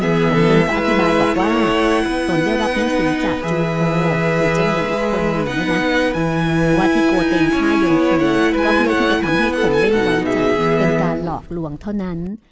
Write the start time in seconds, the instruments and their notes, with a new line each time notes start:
0.00 cello E3, viola B3, violin G#4 E5
0.33 violin A4
0.68 cello G#3, viola E4, violin B4
1.34 cello A3, violin C#5 F#5
2.04 cello B3, violin B4
2.73 viola D#4
3.41 cello E3, viola G#4, violin E5
4.78 cello G#3
5.46 cello B3, viola D#4, violin F#5
6.13 cello E3, viola E4, violin G#5
6.81 cello E4
7.18 cello D#4
7.51 cello C#4, violin C#5
7.86 cello B3
8.19 cello A3, violin F#5
8.52 cello G#3, violin B4 G#5
8.84 cello A3, violin C#5 F#5
9.22 cello B3, violin B4 G#5
9.52 violin A4 F#5
9.73 violin G#5
9.89 cello B2, viola D#4, violin F#5
10.24 violin G#4 E5
10.57 cello E3, viola B3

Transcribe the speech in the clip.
คงเบ้งก็อธิบายบอกว่าตนได้รับหนังสือจากจูโพคือเจ้าเมืองอีกคนหนึ่งเนี่ยนะว่าที่โกเตงฆ่ายงคีก็เพื่อที่จะทำให้ขงเบ้งไว้ใจเป็นการหลอกลวงเท่านั้น